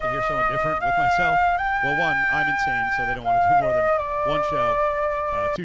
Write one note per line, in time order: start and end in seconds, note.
0.00 0.80 D#5
0.80 1.57 F5
1.57 3.17 G5
3.24 3.61 F5
3.61 3.98 D#5
3.98 5.56 D5